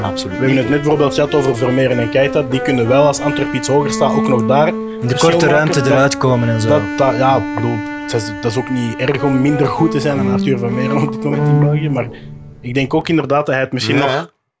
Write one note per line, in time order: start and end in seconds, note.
0.00 0.30 C4
0.30 0.59 D4
0.59 0.90 E4
0.94 1.26 C4
1.26 1.55 F4
1.55 1.87 E4
1.89 2.19 D4
2.19 2.51 C4
2.54 2.84 B3
2.84 3.16 C#4
3.16 3.79 D4
3.79 5.05 A3
5.05 5.64 B3
5.64 6.27 C#4
6.30 9.14 D4
9.16 9.46 C#4
9.46 9.77 B3
9.77 10.09 A3
10.12 10.72 G3
10.72 11.35 A3
11.36 11.99 D3